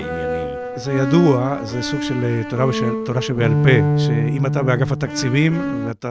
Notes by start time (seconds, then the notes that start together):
0.00 B3
0.84 C#4
1.71 D4
2.55 A3
3.39 D3
5.06 D4
5.49 C#4